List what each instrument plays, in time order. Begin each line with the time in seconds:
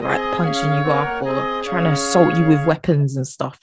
0.00 bassoon C4, clarinet G#4, oboe D#5, flute G#5
0.41 bassoon C#4, oboe C#5, flute F5
0.83 bassoon C4, clarinet A#4, flute F#5
1.04 bassoon A#3
1.23 bassoon C4, clarinet G#4, oboe D#5, flute G#5
1.64 bassoon C#4, oboe C#5, flute F5